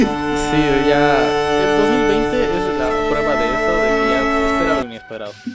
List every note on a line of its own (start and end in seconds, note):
0.00 2.86 D3
0.00 3.87 D4
0.00 4.82 A4
0.00 2.90 F#5
2.86 4.79 A3
2.86 4.82 E5
3.87 4.82 C#4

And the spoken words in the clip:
Sí, ya el 2020 es la prueba de eso, de que ya espera lo inesperado.